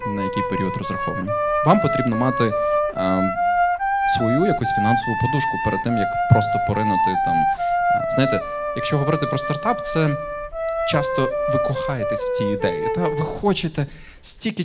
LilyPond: \new Staff \with { instrumentName = "flute" } { \time 4/4 \tempo 4 = 143 b'2 cis''4 d''4 | e''4 cis''4 d''4 e''4 | f''4 g''4 e''8 f''8 g''4 | a''2 f''2 |
a''4 g''4 f''4 e''4 | d''1~ | d''4 e''4 c''4 d''4 | c''8 d''8 b'4 a'2 | }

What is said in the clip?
на який період розраховані. Вам потрібно мати е, свою якусь фінансову подушку перед тим, як просто поринути там. Е, знаєте, якщо говорити про стартап, це часто ви кохаєтесь в цій ідеї. Та ви хочете стільки